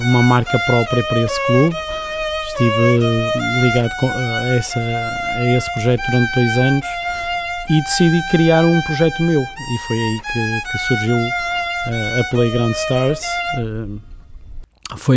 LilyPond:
\new Staff \with { instrumentName = "violin" } { \time 4/4 \tempo 4 = 141 fis''4 f''4 dis''4 cis''4 | dis''2 cis''4 dis''4 | f''4 fis''2 f''4~ | f''2 g''2 |
f''2 g''2~ | g''2~ g''8 ais''4. | gis''4 fis''4 f''2 | fis''4 dis''2 f''4 | }